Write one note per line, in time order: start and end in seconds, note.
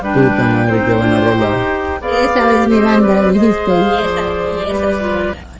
0.00 0.67 G3
0.00 0.67 D4
0.00 0.67 B4
0.00 2.02 G5
0.67 1.00 C4
0.67 1.00 D#4
0.67 2.00 C5
1.00 1.33 D4
1.00 1.33 F4
1.36 2.01 D#4
1.36 2.01 G4
2.01 2.67 B3
2.01 2.34 G#4
2.01 2.67 D5
2.01 2.68 F5
2.36 3.35 G4
2.69 3.35 C4
2.69 3.02 C5
2.69 2.99 D#5
2.99 3.32 B4
2.99 3.32 D5
3.32 4.01 G#3
3.32 4.66 G#4
3.32 4.66 C5
3.32 3.67 D#5
3.68 4.01 F5
4.01 4.67 F3
4.01 5.34 D5
4.66 5.34 G3
4.66 4.99 G4
4.66 5.34 B4
4.99 5.33 F4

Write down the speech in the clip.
puta madre, qué buena rola. Esa es mi banda, dijiste. Y esa, y esa es tu banda.